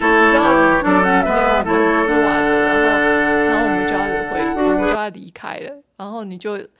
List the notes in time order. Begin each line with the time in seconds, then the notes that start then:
0.00 A3 E4 A4 C#5
0.41 E3 G4
0.80 F#3 D4 A4 D5
1.03 C#4 F#5
1.21 G#3 B3 B4 E5
1.64 A3 E4 A4 C#5
2.06 D3 D4 F#5
4.35 E4
4.54 D4 F#4
4.77 G#4 B4